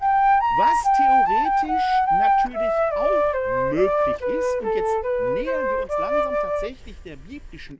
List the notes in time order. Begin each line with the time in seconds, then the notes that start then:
0.00 G5
0.40 A#5
0.84 G5
1.25 A5
1.44 G5
1.66 F#5
2.06 G5
2.53 E5
2.91 D5
3.33 C5
3.75 D5
4.20 B4
4.63 A4
5.02 B4
5.45 C5
5.88 D5